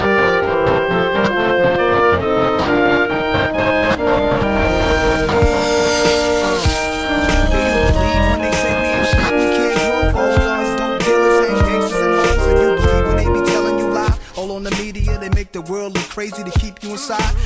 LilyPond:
<<
  \new Staff \with { instrumentName = "oboe" } { \time 4/4 \tempo 4 = 136 d''4 c''2. | d''4 dis''4 f''4 g''4 | gis''4 f''4 g''2 | f''2. g''4~ |
g''4 gis''4 ais''4 gis''4~ | gis''2 g''4 f''4 | dis''4 d''4 dis''4 d''4 | c''2 ais'2 | }
  \new Staff \with { instrumentName = "clarinet" } { \time 4/4 ais'2 a'8 ais'8 c''4~ | c''8 ais'8 a'4 ais'2 | c''4 ais'2.~ | ais'1~ |
ais'4 c''4 cis''4 c''4~ | c''4 ais'2 c''4~ | c''4 ais'4. a'8 ais'4~ | ais'4 a'4 f'2 | }
  \new Staff \with { instrumentName = "horn" } { \time 4/4 g'2. f'4~ | f'4 dis'4 f'4 dis'4~ | dis'4 d'4 dis'2 | d'2. dis'4~ |
dis'1~ | dis'4 f'4 dis'4 c'4~ | c'4 f'4 dis'4 f'4 | g'4 f'8 dis'8 cis'2 | }
  \new Staff \with { instrumentName = "bassoon" } { \time 4/4 g8 f8 e4 f8 g8 a8 f8 | ais4 c'4 d'4 dis'4 | gis4 ais8 gis8 g8 f8 dis4 | ais2. dis'4 |
d'4 c'8 ais8 gis8 g8 gis4~ | gis4 d'4 dis'4 a4~ | a4 ais4 g4 f4 | dis4 f4 ais,2 | }
>>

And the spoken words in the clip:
Can't All we are is dope dealers and gangsters and hoes. And you believe when they be telling you lie? All on the media, they make the world look crazy to keep you inside.